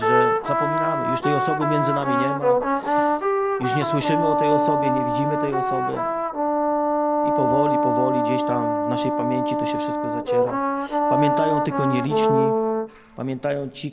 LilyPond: \new Staff \with { instrumentName = "trombone" } { \time 4/4 \tempo 4 = 149 a'4 e'2 fis'4 | e'4 cis'4 b8 cis'8 d'4 | g'4 fis'8 e'8 d'2~ | d'4.~ d'16 fis'4 e'4 d'16~ |
d'1~ | d'1~ | d'4. b8 cis'4 d'4~ | d'4 cis'4 a2 | }